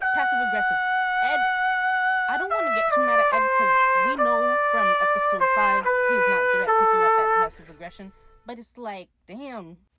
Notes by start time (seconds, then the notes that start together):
0.00 F#5
2.50 E5
2.91 D5
3.32 C5
4.17 D5
5.40 C5
5.84 B4
6.67 A4